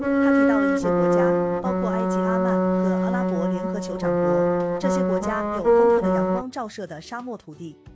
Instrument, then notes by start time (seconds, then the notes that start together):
bassoon
0.00 C#4
0.81 F3
1.63 F#3
4.00 F3
4.81 F#3
5.20 G#3
5.63 A#3
6.00 F#3